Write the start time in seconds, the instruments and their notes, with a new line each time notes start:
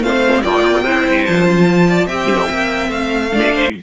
0.00 cello A3, viola C4, violin C5 F5
0.41 cello A#3, viola F4, violin D5 G5
0.84 cello C4, viola E4, violin C5
1.25 cello F3, viola F4, violin A5
1.88 violin D5
2.06 cello C4, viola G4, violin E5 G5
2.46 cello A#3, viola C4
2.88 cello A3, violin F5
3.31 viola D4, violin D5
3.55 violin C5